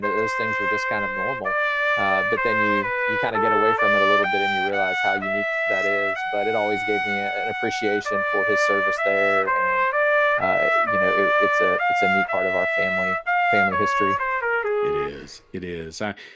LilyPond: \new Staff \with { instrumentName = "trumpet" } { \time 4/4 \tempo 4 = 127 c''2. d''4~ | d''4 c''4 b'4 a'4 | d''4 g''4 fis''4 e''4~ | e''4 fis''2.~ |
fis''4 d''2 e''4 | c''4 d''4 e''4 d''4~ | d''4 f''4 e''2 | f''4 cis''4 c''8 ais'8 gis'4 | }